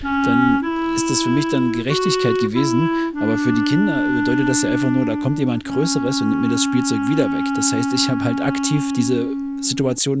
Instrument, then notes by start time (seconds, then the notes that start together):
clarinet
0.02 C#4
0.61 E4
1.86 F#4
2.52 E4
3.12 D4
5.63 C#4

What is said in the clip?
dann ist das für mich dann Gerechtigkeit gewesen. Aber für die Kinder bedeutet das ja einfach nur, da kommt jemand Größeres und nimmt mir das Spielzeug wieder weg. Das heißt, ich habe halt aktiv diese Situation